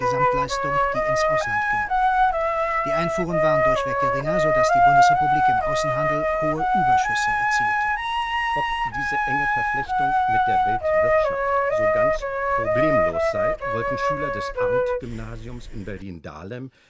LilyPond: \new Staff \with { instrumentName = "flute" } { \time 4/4 \tempo 4 = 128 b'4 cis''4 dis''4 gis''4 | fis''4 e''2 dis''4 | cis''4 dis''4 f''4 fis''4 | dis''2 fis''4 gis''4~ |
gis''4 ais''2 gis''4~ | gis''4 fis''2 dis''4 | cis''4 dis''4 cis''4 dis''4 | e''8 dis''8 cis''2 b'4 | }